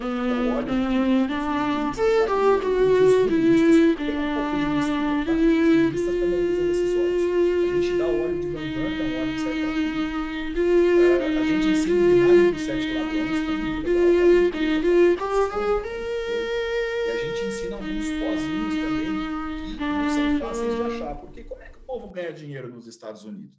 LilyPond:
\new Staff \with { instrumentName = "viola" } { \time 4/4 \tempo 4 = 91 b4 c'4 d'4 a'8 g'8 | fis'4 e'4 d'2 | e'4 f'2.~ | f'4 dis'2. |
f'4 dis'4 f'4 dis'4~ | dis'4 f'4 dis'8 f'8 g'8 gis'8 | ais'2. dis'4~ | dis'2 d'4 ais4 | }